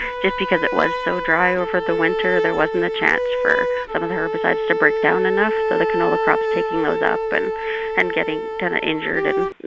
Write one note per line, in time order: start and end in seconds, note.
0.00 1.56 B4
1.58 3.10 A4
3.10 3.87 B4
3.87 9.13 A4
9.14 9.52 G4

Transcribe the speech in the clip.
Just because it was so dry over the winter, there wasn't a chance for some of the herbicides to break down enough. So the canola crop's taking those up and and getting kind of injured and